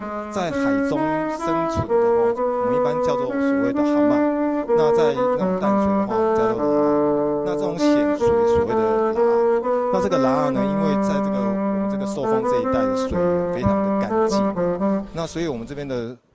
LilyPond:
\new Staff \with { instrumentName = "bassoon" } { \time 4/4 \tempo 4 = 128 gis4 cis'4 dis'4 e'4 | ais4 b2 cis'4 | d'2 ais4 b8 fis8 | g4 a4 d2~ |
d8 d'4 ais4 a4 ais8~ | ais8 b4 c'4 g4.~ | g2 a8 b8 c'4 | f4 g4 a8 g8 f8 g8 | }